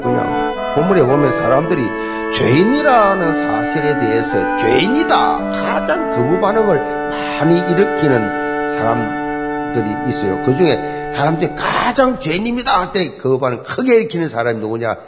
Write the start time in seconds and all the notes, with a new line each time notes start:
0.00 B3 D4 B4 F#5
0.26 A3
0.52 G#3 B3 E5
1.06 E3 E4 G#4 D5
1.61 A3 A4 C#5
3.20 D4 F#5
3.73 C#4
4.28 B3 B4 G5
4.82 A3 F#4 F#5
5.35 G3 B4 E5
5.90 A3 C#4 A4
6.44 D3 D4 F#5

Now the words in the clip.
그냥. 본문에 보면 사람들이 죄인이라는 사실에 대해서 죄인이다. 가장 거부 반응을 많이 일으키는 사람들이 있어요. 그 중에 사람 중에 가장 죄인입니다 할 때 거부 반응 크게 일으키는 사람이 누구냐?